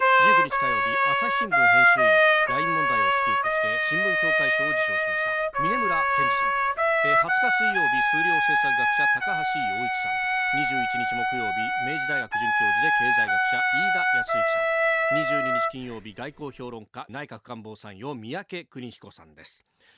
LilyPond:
\new Staff \with { instrumentName = "trumpet" } { \time 4/4 \tempo 4 = 122 c''4 cis''2 f''4 | dis''4 cis''2 dis''4~ | dis''2.~ dis''16 cis''8.~ | cis''4.~ cis''16 e''4 fis''4 gis''16~ |
gis''2~ gis''8. fis''4~ fis''16~ | fis''1~ | fis''4 gis''2 fis''4~ | fis''4 e''2. | }